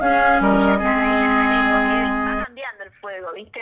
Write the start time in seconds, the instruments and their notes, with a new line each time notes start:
0.00 clarinet C#4, bassoon C#4, oboe G#4, flute F5
0.40 bassoon G3, oboe A#4, flute D#5
0.78 bassoon G#3, clarinet C4, oboe G#4